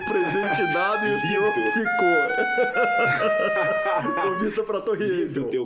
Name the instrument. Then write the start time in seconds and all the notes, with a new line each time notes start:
trumpet
0.00 G#5
0.46 G5
0.92 G#5
1.84 F5
2.27 F#5
2.73 F5
3.18 D#5
4.03 C#5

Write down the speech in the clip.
presente dado e o senhor ficou. Com vista para Torre Eiffel. teu